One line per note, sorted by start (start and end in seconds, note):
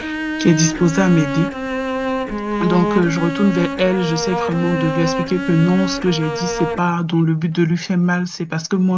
0.00 0.75 D#4
0.77 1.52 C#4
1.52 2.27 C4
2.29 3.03 G#3
3.03 3.78 C#4
3.80 4.52 A#3
4.52 5.27 C4
5.27 6.02 C#4
6.02 6.77 A#3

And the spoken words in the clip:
qui est disposé à m'aider. Donc, euh, je retourne vers elle, j'essaie vraiment de lui expliquer que non, ce que j'ai dit, c'est pas dans le but de lui faire mal, c'est parce que moi,